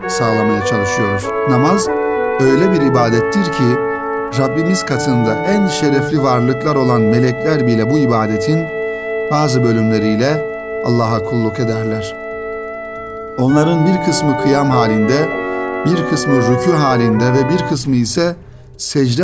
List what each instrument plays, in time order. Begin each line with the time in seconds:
0.00 tuba F#3, trombone F#4, horn A#4, trumpet C#5
0.59 tuba B3, horn B4, trumpet D5
1.21 tuba C#4, trombone E4, horn A4, trumpet C#5
1.83 tuba D4, trombone F#4, trumpet B4
2.15 tuba B3
2.44 tuba E4, trombone E4, horn G#4
2.76 tuba E3, trumpet A4
2.93 trombone D4
3.07 tuba A3, trombone C#4, horn A4
4.31 trumpet E5
4.89 tuba D3, trombone D4, trumpet F#5
5.19 tuba E3
5.50 tuba F#3
5.79 tuba D3
6.12 tuba A3, trombone C#4, trumpet E5
13.48 tuba D3, trombone D4, trumpet F#5
13.77 tuba E3
14.09 tuba F#3
14.36 tuba G3
14.70 tuba A3, trumpet E5
15.00 trombone C#4
15.15 horn G4
15.31 tuba A#3, horn F#4
15.91 tuba B3, trumpet D5
16.23 trombone B3
16.50 tuba F#3, trumpet C#5
16.86 trombone A#3
17.14 tuba B2, trombone D4, trumpet B4